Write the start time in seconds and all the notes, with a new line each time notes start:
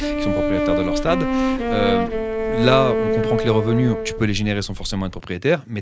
0.00 D4
1.07 C4
1.59 A#3
2.10 A3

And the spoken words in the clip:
qui sont propriétaires de leur stade. Là, on comprend que les revenus, tu peux les générer sans forcément être propriétaire, mais